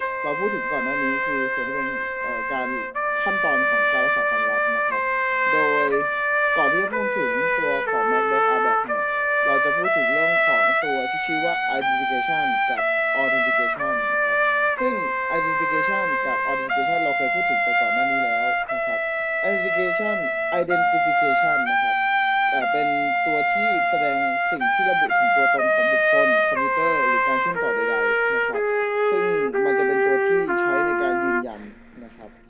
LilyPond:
\new Staff \with { instrumentName = "trumpet" } { \time 4/4 \tempo 4 = 61 c''2. d''4~ | d''4 c''4 d''4 b'4 | a'4 d''4 e''4 fis''4 | g''4 e''4 d''4 c''4~ |
c''4 f''2 e''4~ | e''4 f''4 g''4 f''4~ | f''4 g''8 f''8 dis''4 c''4 | ais'4 gis'4 g'4 f'4 | }